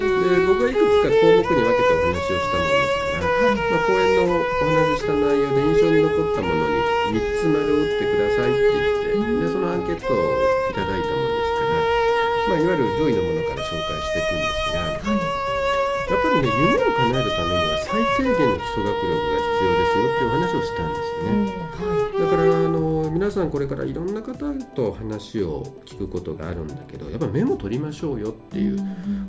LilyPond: \new Staff \with { instrumentName = "violin" } { \time 4/4 \tempo 4 = 84 fis'4 gis'8 a'8 b'4 cis''4~ | cis''8 b'8 ais'4 b'4 gis'4~ | gis'4 ais'4 gis'2~ | gis'2 c''4 ais'4~ |
ais'2. dis''4~ | dis''4 cis''4. b'8 cis''8 ais'8 | dis''4 cis''8 b'8 ais'2~ | ais'2~ ais'8 gis'8 g'4 | }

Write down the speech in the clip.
で僕はいくつか項目に分けてお話をしたもんですから、はい。まあ、講演のお話しした内容で印象に残ったものに3つ丸を打ってくださいって言ってうん。でそのアンケートをいただいたもんですから、まあ、いわゆる上位のものから紹介していくんですがはいやっぱりね夢を叶えるためには最低限の基礎学力が必要ですよっていうお話をしたんですよね。おーはい。だからあの皆さんこれからいろんな方と話を聞くことがあるんだけどやっぱメモ取りましょうよっていう、ん。